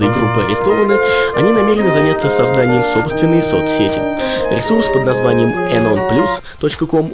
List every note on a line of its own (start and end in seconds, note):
0.00 0.43 A#2
0.00 1.78 F4
0.00 0.87 A#4
0.00 0.65 D5
0.46 0.88 A#3
0.69 0.87 D#5
0.87 1.32 A3
0.87 1.32 C5
0.87 1.32 F5
1.32 1.76 A#3
1.32 1.55 A#4
1.32 1.75 D5
1.55 1.77 G#4
1.75 1.96 C4
1.75 2.66 D#4
1.75 2.22 G4
1.75 2.19 D#5
1.96 2.18 A#3
2.21 2.65 G#3
2.21 2.66 C5
2.21 3.09 F5
2.65 3.09 A#3
2.65 3.09 D4
2.65 4.17 A#4
3.09 3.53 D#3
3.09 5.52 D#4
3.09 4.41 G5
3.53 3.95 D#4
3.95 4.18 D4
4.17 4.39 C4
4.17 4.61 C5
4.39 4.61 A#3
4.39 4.63 G#5
4.63 4.85 G#3
4.63 5.05 C#5
4.63 5.07 A#5
4.85 5.07 G3
5.05 5.51 G#3
5.05 5.49 C5
5.05 5.95 G#5
5.51 5.95 F3
5.51 5.95 G#4
5.51 6.39 C#5
5.95 6.39 F#3
5.95 6.17 F#4
5.95 6.39 A#5
6.17 6.39 F4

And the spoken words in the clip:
их группы арестованы, они намерены заняться созданием собственной соцсети. Ресурс под названием anonplus.com